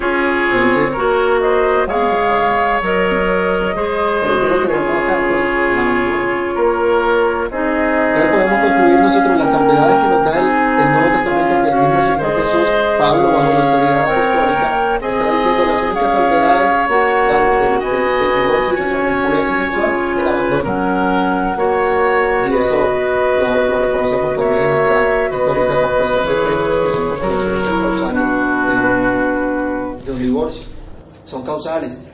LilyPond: <<
  \new Staff \with { instrumentName = "flute" } { \time 4/4 \tempo 4 = 64 cis''4. dis''8 f''4 dis''4~ | dis''4 cis''2. | dis''4 f''4 g''4 gis''4 | f''4 dis''4 f''4 g''4 |
gis''4 f''4 fis''4 gis''4~ | gis''2 fis''2 | dis''2 e''4 dis''4 | cis''2 b'2 | }
  \new Staff \with { instrumentName = "oboe" } { \time 4/4 gis'4 ais'8 c''8 cis''2 | c''4 gis'2 ais'4 | gis'2 ais'4 gis'4~ | gis'8 cis''8 c''4 cis''2 |
dis''4 cis''2 dis''4 | cis''4. b'8 ais'4 cis''4 | b'2 cis''4 b'4~ | b'4 ais'4 fis'2 | }
  \new Staff \with { instrumentName = "clarinet" } { \time 4/4 f'4 fis'4 gis'4 ais'4 | gis'8 fis'8 f'2. | dis'4 cis'2 dis'4 | f'8 fis'8 gis'2 ais'4 |
gis'2 fis'2~ | fis'4 f'4 cis'4 fis'4~ | fis'1 | gis'4 fis'8 e'8 d'2 | }
  \new Staff \with { instrumentName = "bassoon" } { \time 4/4 cis'8 c'8 ais4 gis4 fis4 | gis4 cis2 ais4 | c'4 cis'4 ais4 c'4 | cis'4 gis4 cis'4 c'8 ais8 |
c'4 cis'4 ais4 b4 | cis'4 cis4 fis4 ais4 | b2 ais4 b4 | e4 fis4 b,2 | }
>>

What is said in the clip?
Le dice, Sepárese entonces. ¿Sí? Pero ¿qué es lo que vemos acá? Entonces, el abandono. Entonces podemos concluir nosotros las salvedades que nos da el, Nuevo Testamento, que el mismo Señor Jesús, Pablo, bajo la autoridad apostólica, está diciendo las únicas salvedades del, divorcio, dice, son la impureza sexual y el abandono. Y eso lo, lo, reconocemos también en nuestra histórica confesión de fe, que son como las únicas causales de un, de un divorcio son causales,